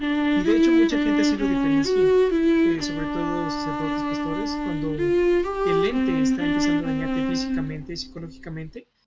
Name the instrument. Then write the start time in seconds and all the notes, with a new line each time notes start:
viola
0.00 D4
0.44 E4
0.90 D4
1.38 C#4
1.84 F#4
2.30 E4
2.80 D4
4.98 F4
5.44 G4
5.91 C4
6.39 D4
6.82 C4